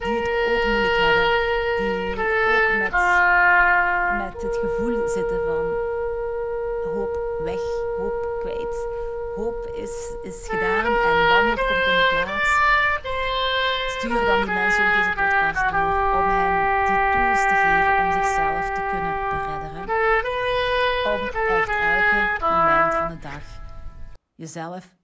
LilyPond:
\new Staff \with { instrumentName = "oboe" } { \time 4/4 \tempo 4 = 83 ais'2. a'4 | f'2 ais'2~ | ais'1~ | ais'2~ ais'8 a'8 ais'4 |
c''4 d''4 c''4. ais'8 | gis'4 g'8 fis'16 g'2~ g'16~ | g'2.~ g'8 a'8 | b'4. a'8 gis'4 e'4 | }